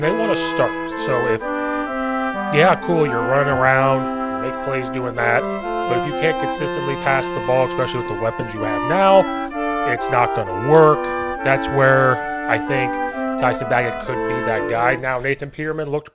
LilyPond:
<<
  \new Staff \with { instrumentName = "flute" } { \time 4/4 \tempo 4 = 128 b'2 c''4 d''4 | e''4 d''4 a'4 g'4~ | g'2. e''4 | f''4 g''4 a''2~ |
a''2~ a''16 ais''4 a''8 g''16~ | g''16 f''4 g''4 a''4 g''8.~ | g''4~ g''16 fis''4.~ fis''16 g''4 | e''2 c''4 b'4 | }
  \new Staff \with { instrumentName = "oboe" } { \time 4/4 gis'2 a'4 g'4~ | g'2~ g'8 f'4. | e'2. c''4~ | c''1~ |
c''2~ c''16 d''4 e''8.~ | e''16 d''4 c''8 ais'8 a'4 d''8.~ | d''16 a'2~ a'8. g'4~ | g'8 a'8 b'4 a'4. gis'8 | }
  \new Staff \with { instrumentName = "clarinet" } { \time 4/4 e'2. d'4 | c'4 b4 c'2~ | c'2. g'4 | f'4. e'8 f'2~ |
f'2.~ f'16 e'8.~ | e'16 a'4 g'4 f'4.~ f'16~ | f'16 e'4 d'2~ d'8. | c'4 b4 e'4 f'8 e'8 | }
  \new Staff \with { instrumentName = "bassoon" } { \time 4/4 e2 a4 b4 | c'4 g4 a8. b16 c'4~ | c'2. a8 g8 | a8 f8 c'4 f2~ |
f4~ f16 f'4 d'4 cis'8.~ | cis'16 d'4 e'4 f'4 b8.~ | b16 cis'4 d'4.~ d'16 b4 | c'4 gis4 a4 d8 e8 | }
>>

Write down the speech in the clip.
they want to start. So if yeah, cool, you're running around, you make plays doing that, but if you can't consistently pass the ball, especially with the weapons you have now, it's not going to work. That's where I think Tyson Bagent could be that guy. Now Nathan Peterman looked